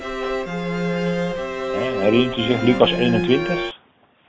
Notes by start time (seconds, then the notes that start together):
0.00 C4 G4 C5 E5
0.45 F3 G#4 F5
1.36 C4 G4 E5
2.36 G#3 C4 F5
2.60 G3
2.82 F3 F4 G#5
3.27 A#3 C#5 G5